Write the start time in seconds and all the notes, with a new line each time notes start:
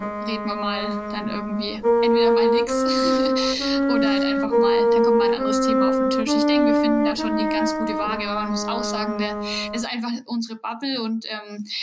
0.00 G#3
1.82 A#3
2.66 C4
3.58 C#4
4.50 A#3
5.36 C4
6.25 D4
7.17 D#4
8.06 G#3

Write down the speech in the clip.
reden wir mal dann irgendwie entweder mal nix oder halt einfach mal, dann kommt mal ein anderes Thema auf den Tisch. Ich denke, wir finden da schon die ganz gute Waage, aber man muss auch sagen, der ist einfach unsere Bubble und ähm,